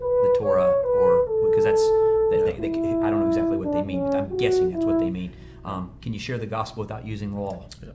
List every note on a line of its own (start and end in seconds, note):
0.00 0.41 B4
0.41 0.83 C#5
0.83 1.26 B4
1.26 2.55 A4
2.58 3.63 E4
3.63 3.85 D4
3.86 4.28 C#4
4.30 4.72 F#4
4.72 5.15 E4